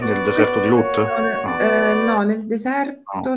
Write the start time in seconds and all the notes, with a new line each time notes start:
0.00 B3 F#4 B4 D5
0.72 A#3 C#5
1.46 B3 B4 D5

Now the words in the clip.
Nel deserto di Lut? No, eh, no nel deserto, no.